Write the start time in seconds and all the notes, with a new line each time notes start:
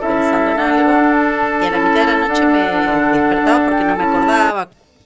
0.00 C#4 E4 A4 E5
0.55 D4 F#5
1.16 A5
1.69 C#4 E4
2.26 D4 F#5
2.84 D3
3.41 D4
3.70 G5
3.95 C#4 E4 A5